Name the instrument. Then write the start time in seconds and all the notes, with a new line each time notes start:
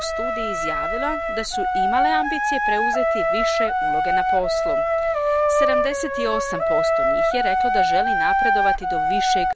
flute
0.00 E5
1.50 F#5
2.22 G#5
2.94 E5
3.67 F#5
4.42 E5
5.14 D5
5.89 C#5
6.59 E5
7.31 F#5
8.03 G5
8.81 F#5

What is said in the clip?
studiji izjavila da su imale ambicije preuzeti više uloge na poslu. 78% njih je reklo da želi napredovati do višeg